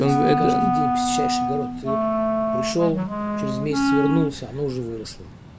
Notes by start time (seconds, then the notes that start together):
0.00 B3
1.83 A3
2.75 G#3
2.91 F#3
3.06 G#3
3.68 C#4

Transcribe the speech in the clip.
Он, ты это- каждый день посещаешь огород, ты пришел, через месяц вернулся, оно уже выросло.